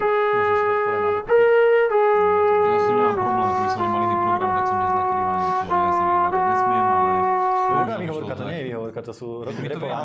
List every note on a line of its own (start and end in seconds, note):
0.00 1.24 G#4
1.28 1.89 A#4
1.89 3.16 G#4
3.16 3.78 F#4
3.78 4.40 F4
4.40 5.66 F#4
5.69 6.31 F4
6.31 7.88 F#4